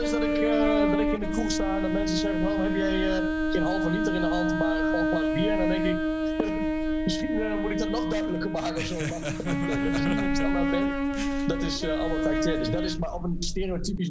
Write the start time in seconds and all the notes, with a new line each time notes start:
0.00 D4
1.21 D#4
9.44 C#4
11.80 D#4